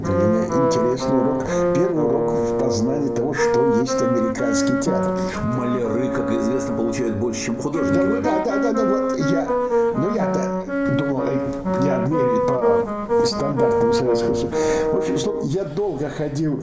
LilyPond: \new Staff \with { instrumentName = "bassoon" } { \time 4/4 \tempo 4 = 124 f4 e4 c4 f4 | ais,2. ais4 | c'4 cis'4 fis4 gis4 | cis1 |
cis'4 dis'8 cis'8 c'4 cis'8 b8 | ais8 gis8 fis4 cis'4 cis4 | fis4 b4 ais8 gis8 ais8 gis8 | ais4 ais,4 dis2 | }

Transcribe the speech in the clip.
для меня интересный урок. Первый урок в познании того, что есть американский театр. Маляры, как известно, получают больше, чем художники. Да, да, да, да, да, вот я, ну я-то думал, я меряю по стандартам Советского Союза. В общем, я долго ходил,